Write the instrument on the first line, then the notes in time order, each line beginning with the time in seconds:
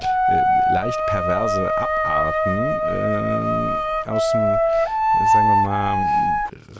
flute
0.00 F#5
0.80 D#5
4.06 E5
4.85 A5
5.67 G#5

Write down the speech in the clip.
äh, leicht perverse Abarten äh, aus dem, äh, sagen wir mal,